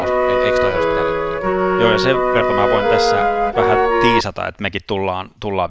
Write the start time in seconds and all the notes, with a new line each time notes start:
0.00 B3 F#4 B4 D#5
0.70 E3 G#4 C#5
1.41 F#3 F#4 A#4
2.11 B3 B4 D#5
2.79 A#3 G#4 F5
3.16 G#3
3.51 A#3 F#4 C#5 F#5
3.88 F4 A#5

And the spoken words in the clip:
Olisi, e- eikö toi olisi pitänyt... Niin kuin, Joo, ja sen verran mä voin tässä vähän tiisata, että mekin tullaan, tullaan